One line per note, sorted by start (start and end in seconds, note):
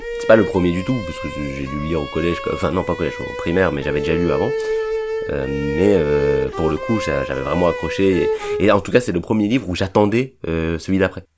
0.00 0.54 A#4
0.54 1.62 C5
1.65 2.72 C#5
2.72 3.80 B4
3.81 5.42 A4
5.42 5.95 A#4
5.95 6.49 A4
6.52 6.76 G4
6.76 7.30 C5
7.31 8.12 B4
8.12 8.39 A4
8.39 8.66 G#4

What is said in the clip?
c'est pas le premier du tout, parce que j'ai dû lire au collège, enfin non, pas au collège, au primaire, mais j'avais déjà lu avant. Euh, mais euh, pour le coup, j'avais vraiment accroché. Et, et en tout cas, c'est le premier livre où j'attendais euh, celui d'après.